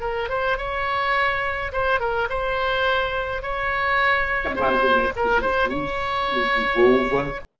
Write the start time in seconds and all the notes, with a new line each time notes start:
0.00 A#4
0.29 C5
0.57 C#5
1.72 C5
1.99 A#4
2.29 C5
3.42 C#5
4.55 C5
5.16 A#4
5.41 C5
5.69 C#5